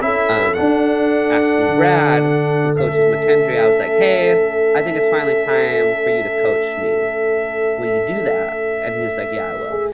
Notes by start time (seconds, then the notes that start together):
0.00 C#4 E4 A4 E5
0.54 D4 F#5
1.68 D3
2.76 A3 C#4 E5
9.68 G#4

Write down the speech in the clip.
um asking Brad, who coaches McKendree, I was like, hey, I think it's finally time for you to coach me. Will you do that? And he was like, Yeah, I will.